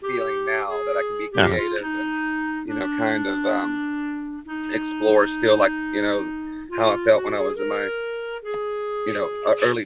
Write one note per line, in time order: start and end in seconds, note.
0.01 0.67 G4
0.67 1.31 G#4
1.31 1.53 G4
1.56 1.78 F4
1.80 2.65 D#4
2.65 4.43 D4
4.45 6.67 D#4
6.67 7.12 F4
7.13 7.36 F#4
7.36 7.56 G#4
7.56 8.42 A#4
8.42 9.75 G#4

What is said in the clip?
feeling now that I can be Uh-huh. creative and you know kind of um, explore still like you know how I felt when I was in my you know early